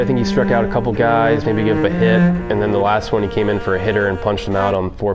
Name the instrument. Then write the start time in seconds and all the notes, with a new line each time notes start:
cello
0.00 G3
0.97 D3
1.43 D#3
1.89 F3
2.38 A#2
2.87 A#3
4.52 B3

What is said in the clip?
I think he struck out a couple guys, maybe gave up a hit, and then the last one he came in for a hitter and punched him out on four